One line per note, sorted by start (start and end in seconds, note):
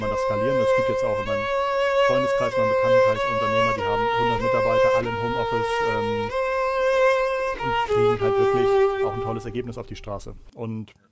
0.00 1.26 C5
1.26 2.51 C#5
2.51 3.15 C5
3.15 3.78 C#5
3.78 4.39 A#4
4.39 5.02 C5
5.04 6.29 A#4
6.29 7.56 C5
7.58 7.88 A#4
7.88 8.19 G#4
8.19 9.45 G4